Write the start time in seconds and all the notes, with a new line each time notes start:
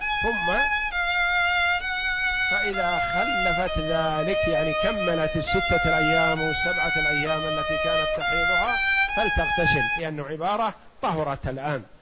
0.00 G#5
0.91 F5
1.80 F#5
2.73 F5
3.66 D#5
5.46 F5
6.36 F#5
7.25 D#5
8.20 F5
8.67 G5
9.08 G#5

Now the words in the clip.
ثم فإذا خلفت ذلك يعني كملت الستة الأيام والسبعة الأيام التي كانت تحيضها فلتغتسل لأنه عبارة طهرت الآن